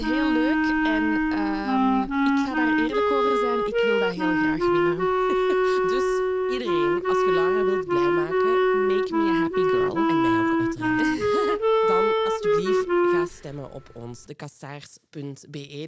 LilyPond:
\new Staff \with { instrumentName = "clarinet" } { \time 4/4 \tempo 4 = 145 dis'1 | c'4 cis'4 dis'4 gis'4~ | gis'4 ais'4 dis'4 f'4 | fis'1 |
f'4 fis'2 f'4 | fis'2 e'4 fis'4 | e'2 dis'4 gis'4 | a'2 gis'8 fis'8 f'4 | }